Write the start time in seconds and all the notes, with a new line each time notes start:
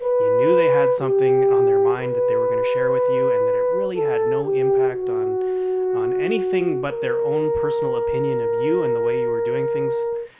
0.00 B4
0.98 G4
1.98 B4
3.95 A4
4.44 G4
4.90 F#4
6.89 A#4